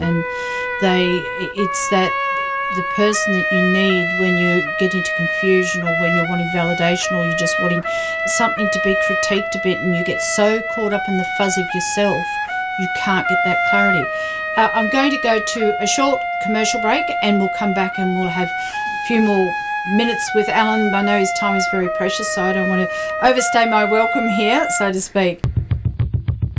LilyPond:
\new Staff \with { instrumentName = "trumpet" } { \time 4/4 \tempo 4 = 77 b'2 cis''2 | dis''4 e''4 dis''4. e''8 | fis''4 dis''4 e''4 dis''4 | e''2 fis''4 gis''4 |
fis''4 f''4 dis''2 | f''2. fis''4 | gis''2 fis''4 f''4 | dis''2 f''2 | }